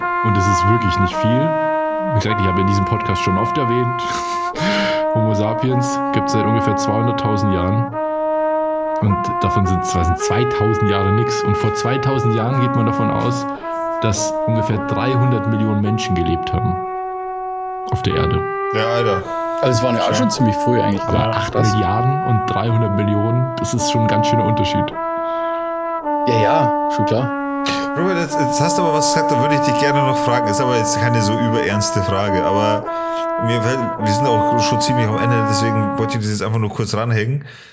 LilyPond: \new Staff \with { instrumentName = "trombone" } { \time 4/4 \tempo 4 = 53 f'4 dis'4 f'2 | dis'4 cis'2 dis'4 | f'8 fis'8 gis'2 cis'4 | e'8 dis'8 cis'4 fis'2 |
g'4 e'4 d'8 e'8 fis'4 | e'4 d'4 e'4 d'4 | cis'4 d'2. | e'8 d'8 e'4 d'4 cis'4 | }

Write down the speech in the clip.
und das ist wirklich nicht viel, wie gesagt, ich habe in diesem Podcast schon oft erwähnt, Homo sapiens gibt es seit ungefähr 200.000 Jahren. Und davon sind, sind 2000 Jahre nichts. Und vor 2000 Jahren geht man davon aus, dass ungefähr 300 Millionen Menschen gelebt haben. Auf der Erde. Ja, Alter. Also es waren ja auch schon ziemlich früh eigentlich. Aber ja, 8 Milliarden und 300 Millionen, das ist schon ein ganz schöner Unterschied. Ja, ja, schon klar. Robert, jetzt, jetzt hast du aber was gesagt, da würde ich dich gerne noch fragen. Ist aber jetzt keine so überernste Frage, aber mir wir sind auch schon ziemlich am Ende, deswegen wollte ich das jetzt einfach nur kurz ranhängen.